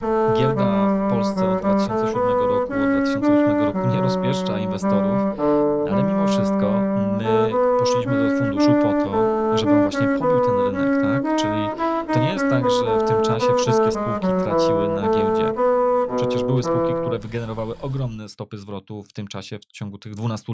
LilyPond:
\new Staff \with { instrumentName = "bassoon" } { \time 4/4 \tempo 4 = 112 a4 g4. fis8 g8 a8 | b4 cis'4 d'4 fis4~ | fis4 g4 d4 g4~ | g4. a8 b4 cis'4 |
d'4 a4 d'8 cis'8 b4 | cis'4 dis'4 e'8 dis'8 cis'8 b8 | a4 b8 a8 gis8 fis8 e4 | a4 b4 b,4 e4 | }